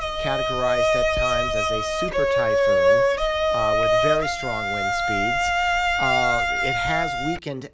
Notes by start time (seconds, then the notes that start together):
0.00 D#5
2.12 C#5
3.17 D#5
4.22 F5